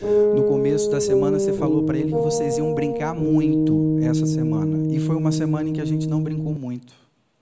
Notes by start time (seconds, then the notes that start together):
0.01 G#3
1.06 G3
1.59 D#3
2.11 A#3
3.16 D#3